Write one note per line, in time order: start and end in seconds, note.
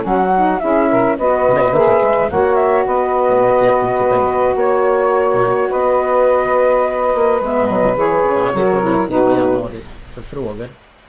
0.00 0.61 F#3
0.00 0.28 C#4
0.00 0.61 F#4
0.00 0.59 F#5
0.35 0.60 D#4
0.59 1.18 C#4
0.59 1.16 E4
0.59 0.89 G#4
0.59 1.16 E5
0.89 1.17 A#4
1.17 1.71 B3
1.17 1.73 F#4
1.17 2.30 B4
1.17 1.72 D#5
1.71 2.00 A#3
1.71 2.29 G#4
1.71 2.29 E5
2.01 2.30 G#3
2.29 2.86 A#3
2.29 7.39 F#4
2.29 2.85 C#5
2.29 2.55 F#5
2.55 2.83 E5
2.85 4.55 B3
2.85 4.55 B4
2.85 4.56 D#5
4.55 5.68 A#3
4.55 5.68 C#5
4.55 5.71 C#5
5.68 7.14 B3
5.68 8.51 B4
5.68 7.41 D#5
7.14 7.40 A#3
7.40 7.68 G#3
7.40 7.96 B3
7.40 7.67 E5
7.67 7.96 F#3
7.67 7.95 D#5
7.96 8.22 E3
7.96 8.52 G#4
7.96 9.09 C#5
8.22 8.50 C#3
8.53 9.10 F#3
8.53 8.81 F#4
8.53 9.09 A#4
8.81 9.07 E4
9.07 9.68 B2
9.07 9.64 D#4
9.07 9.66 F#4
9.07 9.66 B4